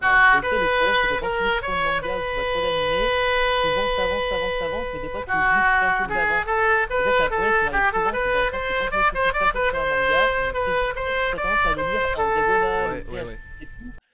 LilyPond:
\new Staff \with { instrumentName = "oboe" } { \time 4/4 \tempo 4 = 148 fis'4 b'2 ais'4 | cis''4 b'2.~ | b'1~ | b'4 fis'2 gis'4 |
a'4 b'4 a'4 g'8 a'8 | b'4 c''4 d''8 c''8 d''8 b'8 | c''2 b'4 c''4 | d''4 c''4 a'2 | }